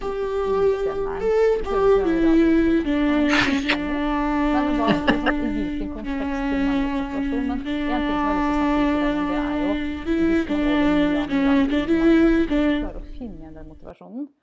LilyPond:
\new Staff \with { instrumentName = "viola" } { \time 4/4 \tempo 4 = 149 g'2. a'4 | g'4 e'2 d'4~ | d'8 cis'8 d'2.~ | d'2. cis'4~ |
cis'2. d'4~ | d'1~ | d'4 e'4 d'2 | cis'4 d'8 e'4. d'4 | }